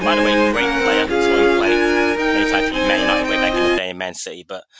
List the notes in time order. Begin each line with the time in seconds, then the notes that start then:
0.00 G#3 D#4 C5 G#5
0.52 A#3 C#4 A#4 F#5
0.79 C4 D#4
1.07 C#4 F4 G#4 F5
1.62 D4 A#4 G#5
2.16 D#4 G5
2.70 C4 C5 G#5
2.97 D5
3.24 D#5 G5
3.53 F4 G#5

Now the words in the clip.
By the way, great player. Saw him play many times for Man United way back in the day in Man City, but